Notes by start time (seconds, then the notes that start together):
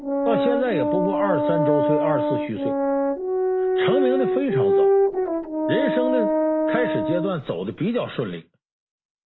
0.00 C#4
0.64 D4
2.54 C#4
3.16 F#4
4.48 G4
5.13 F#4
5.26 E4
5.43 D#4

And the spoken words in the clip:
到现在也不过二十三周岁，二十四虚岁，成名的非常早。人生的开始阶段走的比较顺利，